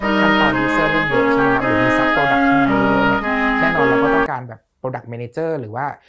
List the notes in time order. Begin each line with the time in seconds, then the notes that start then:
0.00 G3 D#4 A#4 D#5
0.52 G#3 G#4 C5
1.08 A#3 C#4 C#5
1.37 G4
1.59 C4 D#4 G#4 D#5
2.14 C#4 F5
2.66 G3 A#4 D#5
3.20 G#3 C4 G#4
3.74 A#3 C#4 C#5
4.04 G4